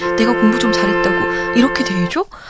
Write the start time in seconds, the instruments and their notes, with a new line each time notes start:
0.00 bassoon F3, clarinet F4, oboe A4, flute C5